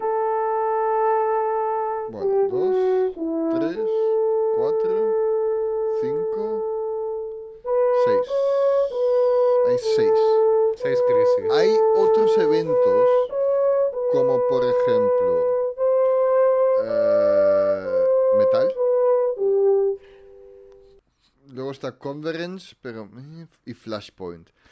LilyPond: \new Staff \with { instrumentName = "horn" } { \time 4/4 \tempo 4 = 96 a'2.~ a'8 g'8 | fis'4 e'4 a'2~ | a'1~ | a'16 b'4 cis''4 b'4. a'16~ |
a'4~ a'16 b'4 a'4.~ a'16~ | a'16 b'4 cis''4 b'4.~ b'16~ | b'4~ b'16 c''4.~ c''16 d''4~ | d''8 c''4. b'4 g'4 | }